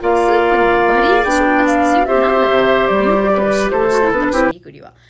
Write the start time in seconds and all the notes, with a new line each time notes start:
0.00 A#3 F4 D5 F5
1.24 B3 D4 G5
1.66 F5
2.05 C4 G4 C5 E5
2.49 C3
2.87 G3 D5
3.33 B4
3.70 A3 A4 C5
3.89 F#4
4.02 E4
4.11 B3 D4 B4
4.32 C4 E4 G4